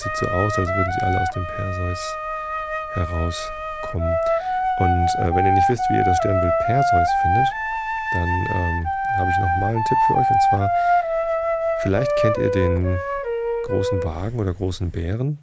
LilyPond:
\new Staff \with { instrumentName = "flute" } { \time 4/4 \tempo 4 = 136 dis''4. e''8 fis''4 dis''4~ | dis''1~ | dis''4 e''4 fis''2 | g''4 fis''4 e''4 f''4 |
g''4 a''2. | g''2 a''4 g''4 | f''4 e''2 d''4 | b'4 cis''4 ais'4 b'4 | }